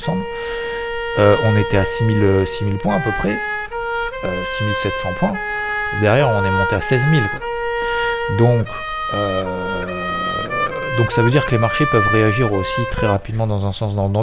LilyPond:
\new Staff \with { instrumentName = "oboe" } { \time 4/4 \tempo 4 = 146 ais'1~ | ais'2. g'4 | gis'4 ais'4 c''2~ | c''4 gis'2 ais'4~ |
ais'8 gis'4. ais'2~ | ais'4 dis''2 ais'4 | dis''4. d''8 c''4 ais'8 c''8 | d''2~ d''8 c''4 b'8 | }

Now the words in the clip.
semble. on était à 6000, 6000 points à peu près, 6700 points. Derrière, on est monté à 16 000, quoi. Donc, donc ça veut dire que les marchés peuvent réagir aussi très rapidement dans un sens dans, dans